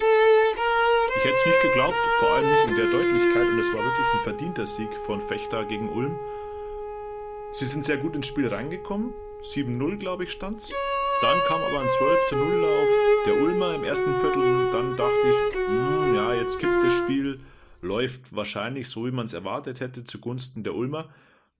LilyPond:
\new Staff \with { instrumentName = "violin" } { \time 4/4 \tempo 4 = 112 a'4 ais'4 c''4. ais'8~ | ais'8 a'8 f'2 ais'4 | gis'1~ | gis'1~ |
gis'1 | cis''2 c''4 gis'4~ | gis'2 fis'2 | gis'4 fis'2 f'4 | }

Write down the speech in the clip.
Ich hätte es nicht geglaubt, vor allem nicht in der Deutlichkeit. Und es war wirklich ein verdienter Sieg von Fechter gegen Ulm. Sie sind sehr gut ins Spiel reingekommen. 7-0, glaube ich, stand's. Dann kam aber ein 12 0 Lauf der Ulmer im ersten Viertel. Dann dachte ich, mh, hm, ja, jetzt kippt das Spiel, läuft wahrscheinlich so, wie man es erwartet hätte, zugunsten der Ulmer.